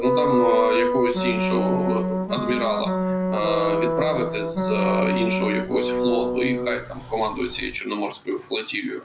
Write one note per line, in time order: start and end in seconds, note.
0.00 1.13 B3
1.14 2.27 F#3
2.27 2.84 G#3
2.84 3.40 F#3
3.40 4.53 E3
4.54 5.66 F#3
5.66 6.79 B2